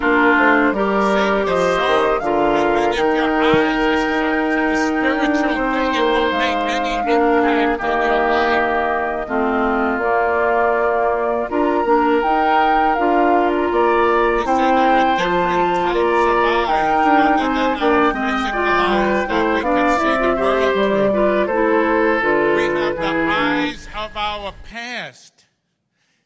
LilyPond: <<
  \new Staff \with { instrumentName = "flute" } { \time 4/4 \tempo 4 = 81 ais'8 c''8 d''4 dis''4 f''4 | g''1~ | g''8 f''2 dis''4.~ | dis''4. d''2 ais''8~ |
ais''8 g''4 f''8. ais''4~ ais''16 g''8~ | g''8 a''4 ais''4 g''4 gis''8 | g''2~ g''8 f''8 e''4 | d''4 c''4 b'2 | }
  \new Staff \with { instrumentName = "oboe" } { \time 4/4 f'4 ais'4 c''4 ais'4~ | ais'2.~ ais'8 c''8~ | c''4. ais'8 gis'8 g'4.~ | g'8 f'2. ais'8~ |
ais'2~ ais'8 d''4 c''8~ | c''4. d''4 ais'4 c''8 | d''8 dis''8 d''8 b'8 c''8 d''4 c''8~ | c''8 b'8 a'2 gis'4 | }
  \new Staff \with { instrumentName = "clarinet" } { \time 4/4 d'4 g'2 f'4 | dis'1~ | dis'4. d'4 ais4.~ | ais8 c'4 ais2 f'8 |
d'8 dis'4 f'2 e'8~ | e'8 f'2 dis'4. | d'8 c'8 f'4 e'8 d'8 e'16 f'16 g'8~ | g'8 f'8 e'4 f'4 e'8 d'8 | }
  \new Staff \with { instrumentName = "bassoon" } { \time 4/4 ais8 a8 g4 f8 dis8 d4 | dis4. dis'4. d'8 c'8 | ais8 gis4 ais4 dis4.~ | dis8 a4 ais2 d'8 |
ais8 dis'4 d'4 ais4 c'8~ | c'8 f4 ais4 dis'8 d'8 c'8 | ais8 gis4 g8 a8 b8 c'4 | g4 a4 d4 e4 | }
>>